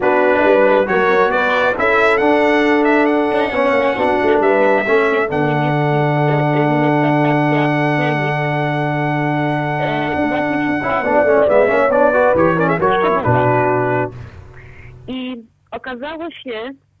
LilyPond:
<<
  \new Staff \with { instrumentName = "trumpet" } { \time 4/4 \tempo 4 = 136 b'2 cis''4 d''4 | e''4 fis''4. e''8 fis''4~ | fis''2 e''2 | fis''1~ |
fis''1~ | fis''1~ | fis''2 e''4 d''4 | cis''8 d''16 e''16 cis''4 b'2 | }
  \new Staff \with { instrumentName = "horn" } { \time 4/4 fis'4 b'4 ais'4 b'4 | a'1 | cis''4 fis'4 b'4 a'4~ | a'1~ |
a'1~ | a'1~ | a'4 d''4. cis''4 b'8~ | b'8 ais'16 gis'16 ais'4 fis'2 | }
  \new Staff \with { instrumentName = "trombone" } { \time 4/4 d'2 fis'2 | e'4 d'2. | cis'4 d'2 cis'4 | d'1~ |
d'1~ | d'1~ | d'8 e'8 d'8 cis'8 b8 cis'8 d'8 fis'8 | g'8 cis'8 fis'8 e'8 d'2 | }
  \new Staff \with { instrumentName = "tuba" } { \time 4/4 b4 g4 fis4 b4 | cis'4 d'2~ d'8 cis'8 | b8 ais8 b8 a8 g4 a4 | d1~ |
d1~ | d2. d'4~ | d'8 cis'8 b8 a8 gis8 ais8 b4 | e4 fis4 b,2 | }
>>